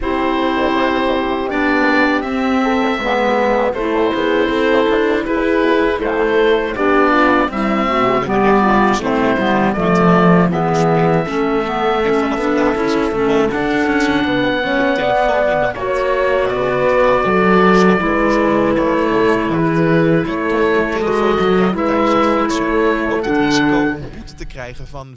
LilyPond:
<<
  \new Staff \with { instrumentName = "oboe" } { \time 4/4 \tempo 4 = 80 c''2 d''4 e''4~ | e''4 c''2 b'4 | c''4 d''4 e''4 d''4 | c''4 d''4 e''2~ |
e''2 fis''2~ | fis''4 cis''4 d''2~ | d''4 cis''4 b'4 cis''4 | dis''4 e''4 cis''4 fis''4 | }
  \new Staff \with { instrumentName = "horn" } { \time 4/4 g'2.~ g'8 a'8 | b'4 a'8 gis'8 a'4 gis'4 | a'4 g'8 f'8 e'8 fis'8 g'8 f'8 | e'4 a'4 gis'4 a'4~ |
a'2. b'8 cis''8 | d''4 cis''4 b'4 a'4 | b'4. a'8 gis'4 a'4~ | a'4 b'4 a'2 | }
  \new Staff \with { instrumentName = "clarinet" } { \time 4/4 e'2 d'4 c'4 | b4 e'2.~ | e'4 d'4 g8 a8 b4 | c'8 b8 a4 b4 cis'8 b8 |
cis'8 d'8 e'8 cis'8 d'4. cis'8 | b4 fis'2. | e'1 | fis'4 e'2 d'4 | }
  \new Staff \with { instrumentName = "cello" } { \time 4/4 c'2 b4 c'4 | gis4 a8 b8 c'8 d'8 e'4 | a4 b4 c'4 g4 | a8 g8 f4 e4 a4~ |
a8 b8 cis'8 a8 d'8 cis'8 b4~ | b4 ais4 b4 fis4 | gis4 a4 e4 a4 | gis8 fis8 gis4 a4 d4 | }
>>